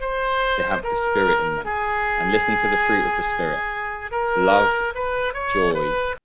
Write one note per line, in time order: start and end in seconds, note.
0.00 0.82 C5
0.83 1.64 A#4
1.64 4.11 G#4
4.11 4.93 A#4
4.94 5.33 B4
5.33 5.74 C#5
5.74 6.15 B4